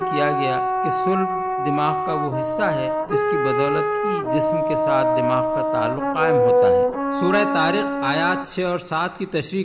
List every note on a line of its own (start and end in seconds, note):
0.00 2.30 F#4
2.30 3.07 D#4
3.09 4.24 G#4
4.24 5.97 D#4
5.97 6.15 C#4
6.15 6.92 B3
6.94 8.48 C#4